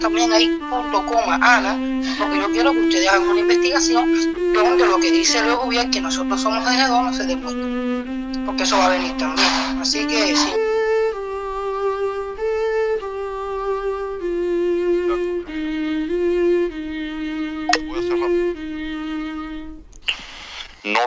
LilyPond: \new Staff \with { instrumentName = "viola" } { \time 4/4 \tempo 4 = 97 e'4 d'4 c'4. d'8 | e'4 f'4 e'4 f'4 | e'8 d'8 c'2. | b4 c'2. |
d'4 a'4 g'2 | a'4 g'2 f'4~ | f'4 dis'4 f'4 dis'4~ | dis'4 f'4 dis'2 | }